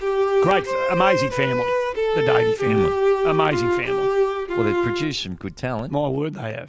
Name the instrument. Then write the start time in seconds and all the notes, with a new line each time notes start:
violin
0.00 G4
0.65 C5
1.30 B4
1.95 A4
2.58 G4
3.50 F4
3.85 G4
4.48 F4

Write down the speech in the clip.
Great, amazing family. The Davey family. Hmm. Amazing family. Well, they've produced some good talent. My word, they have.